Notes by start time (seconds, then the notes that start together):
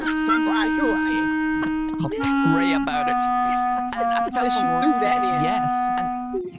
0.00 D#4
2.17 C#4
2.89 B3
3.93 A#3
4.30 B3